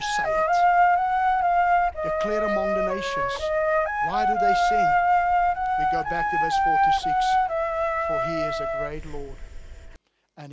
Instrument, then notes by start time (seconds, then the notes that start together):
flute
0.00 G#5
0.24 D#5
0.47 F5
0.95 F#5
1.41 F5
1.94 D#5
2.89 C#5
3.39 D#5
3.85 G#5
4.11 F#5
4.34 F5
5.54 F#5
6.04 G#5
6.51 G5
7.01 F#5
7.48 E5